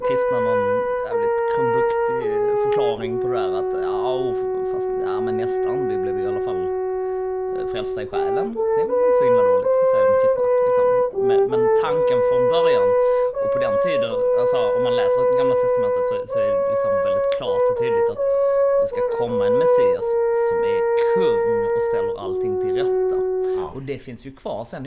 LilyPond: \new Staff \with { instrumentName = "horn" } { \time 4/4 \tempo 4 = 81 b'4. ais'4. gis'4 | fis'1~ | fis'2. g'8 a'8 | b'4 c''4 b'4 g'8 a'8 |
b'2 cis''4 b'4~ | b'2 cis''4. b'8 | ais'8 cis''4 b'16 ais'16 b'4 ais'4~ | ais'2 fis'2 | }